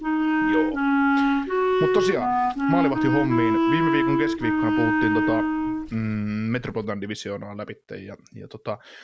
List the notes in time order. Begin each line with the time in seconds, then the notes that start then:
0.00 D#4
0.72 C#4
1.46 F#4
2.16 B3
2.55 C#4
2.91 D#4
3.27 E4
4.38 D#4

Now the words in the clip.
Joo. Mutta tosiaan, maalivahti hommiin. Viime viikon keskiviikkona puhuttiin tota, mm, Metropolitan Divisioonaa läpi ja, ja tota,